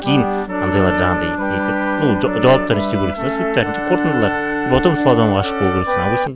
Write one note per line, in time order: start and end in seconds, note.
0.00 0.46 G3
0.00 0.48 B3
0.00 0.48 D4
0.00 0.45 G4
0.46 1.36 F#3
0.46 3.15 D4
0.46 1.37 A4
0.46 1.37 D5
1.37 2.24 G3
1.37 2.25 G4
1.37 2.25 B4
2.24 2.69 F#3
2.24 2.69 A4
2.24 2.70 D5
2.70 3.15 G3
2.70 3.16 B4
2.70 3.58 E5
3.15 3.60 A3
3.15 3.60 C#4
3.15 5.42 A4
3.58 4.94 D3
3.58 5.39 D4
3.58 5.82 F#5
4.94 5.38 D4
5.38 5.83 C#4
5.38 5.85 A4
5.38 6.27 D5
5.84 6.27 B3
5.84 6.27 B4
5.84 6.27 G5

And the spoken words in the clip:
кейін андайлар жаңағыдай не етеді? Ну жа- жауаптарын істеу керексің да сутьтарын ше қорытындыларын и потом сол адамға ғашық болу керексің. Обычно